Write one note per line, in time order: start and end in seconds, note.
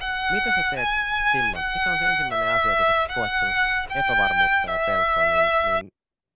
0.00 0.76 F#5
0.76 1.54 G#5
1.55 2.30 F#5
2.30 3.08 E5
3.08 3.86 F#5
3.89 4.67 G5
4.67 5.81 E5